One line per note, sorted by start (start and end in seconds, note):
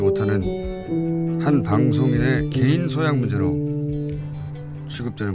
0.00 0.42 G3
0.44 0.85 F#3
0.87 1.67 E3
1.67 2.50 D3
2.53 3.34 C3
3.34 4.18 D3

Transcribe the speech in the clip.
못하는 한 방송인의 개인 소양 문제로 취급되는